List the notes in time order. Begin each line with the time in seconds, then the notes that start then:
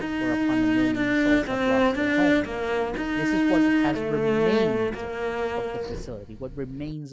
0.00 D#4
0.95 D4
1.47 C4
1.94 D4
2.45 A#3
2.96 D#4
3.94 A3
4.94 A#3